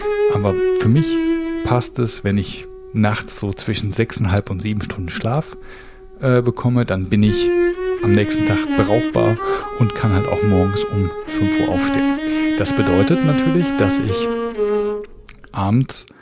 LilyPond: \new Staff \with { instrumentName = "viola" } { \time 4/4 \tempo 4 = 128 gis'4 fis'4 e'2 | fis'1~ | fis'1~ | fis'2.~ fis'8 f'8~ |
f'8 fis'8 f'8 dis'4 cis'8 dis'8 f'8 | g'8 gis'2.~ gis'8 | dis'4 cis'4 dis'4 cis'4 | c'4 cis'4 ais4 gis4 | }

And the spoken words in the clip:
Aber für mich passt es, wenn ich nachts so zwischen sechseinhalb und sieben Stunden Schlaf äh, bekomme, dann bin ich am nächsten Tag brauchbar und kann halt auch morgens um fünf Uhr aufstehen. Das bedeutet natürlich, dass ich abends